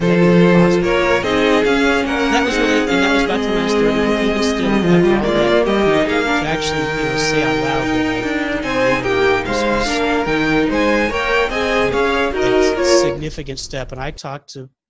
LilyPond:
<<
  \new Staff \with { instrumentName = "violin" } { \time 4/4 \tempo 4 = 146 c''2 cis''4 dis''4 | f''4 fis''2 f''4 | dis''1~ | dis''8. d''4 dis''4 f''4 g''16~ |
g''1~ | g''4 gis''4 g''4 f''4~ | f''4 g''4 gis''4 g''4 | gis''4 f''4 dis''4 cis''4 | }
  \new Staff \with { instrumentName = "violin" } { \time 4/4 a'2 ais'4 gis'4~ | gis'4 ais'4 gis'2~ | gis'1~ | gis'16 g'8 f'4 g'4 gis'8 ais'8.~ |
ais'1~ | ais'4 c''4 g'4 c''4 | ais'2 c''4 cis''4 | dis''4 cis''4 ais'2 | }
  \new Staff \with { instrumentName = "viola" } { \time 4/4 f'2. dis'4 | cis'2 dis'4 cis'4 | c'2.~ c'8. f'16~ | f'8. ais4. dis'4 d'8 dis'16~ |
dis'1~ | dis'1 | d'4 dis'2 ais'4 | gis'2 fis'4 f'4 | }
  \new Staff \with { instrumentName = "cello" } { \time 4/4 f2 ais4 c'4 | cis'4 ais4 c'4 cis'4 | gis2.~ gis16 g8 f16~ | f16 g8 gis8 ais8 g8 dis8 ais4 dis16~ |
dis2. dis'4 | d'4 c'4 ais4 gis4 | ais4 dis4 gis4 ais4 | c'4 cis'4 dis'4 ais4 | }
>>